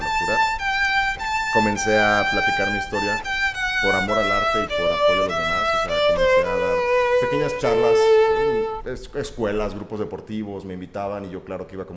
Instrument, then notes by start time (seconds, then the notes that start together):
violin
0.00 A5
0.58 G5
1.19 A5
1.75 G5
2.91 A5
3.24 G5
3.54 F#5
4.07 E5
4.69 D5
5.29 E5
5.89 D5
6.16 C5
6.44 B4
7.63 A4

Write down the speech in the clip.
locura. Comencé a platicar mi historia por amor al arte y por apoyo a los demás, o sea, comencé a dar pequeñas charlas en es- escuelas, grupos deportivos, me invitaban y yo claro que iba con